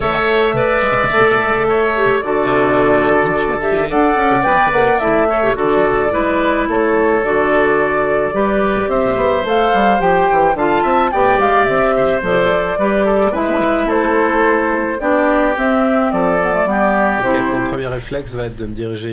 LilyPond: <<
  \new Staff \with { instrumentName = "flute" } { \time 4/4 \tempo 4 = 108 e''1 | d''2~ d''8 e''8 fis''4 | g''8 fis''8 e''4 d''2 | cis''4 d''2. |
e''4 f''4 g''4 a''4 | g''8 f''8 e''4 d''2 | e''4 c''2 d''4 | e''4 d''2 c''4 | }
  \new Staff \with { instrumentName = "oboe" } { \time 4/4 cis''4 d''2 cis''4 | a'2. d''4~ | d''4. cis''8 a'4 b'4 | a'2. b'4 |
c''2. f''8 e''8 | d''4. c''4. b'8 a'8 | b'4 a'2 g'4~ | g'4 a'4 g'2 | }
  \new Staff \with { instrumentName = "clarinet" } { \time 4/4 a'4 b'4 a'4. g'8 | fis'2~ fis'8 g'8 a'4 | b'4 e'8 a'16 g'16 fis'4 e'4~ | e'4 fis'2 g'4~ |
g'4 a'4 g'4 f'4 | g'2 a'4 g'4 | e'2. d'4 | c'4. b16 a16 b4 e'4 | }
  \new Staff \with { instrumentName = "bassoon" } { \time 4/4 a4. gis8 a2 | d2. d'8 cis'8 | b8 ais8 a4 d4 gis4 | a4 d2 g4 |
c'8 b8 a8 g8 f8 e8 d8 c'8 | b8 gis8 c'4 f4 g4 | gis4 a2 b4 | c'4 f4 g4 c4 | }
>>